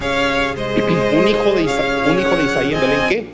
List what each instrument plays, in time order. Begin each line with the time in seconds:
0.00 cello C#4, viola G#4, violin C#5 F5
0.55 cello G#3, violin C5 D#5
1.63 cello C#4, violin C#5 F5
2.16 violin F#5
2.71 cello C4, violin D#5 G#5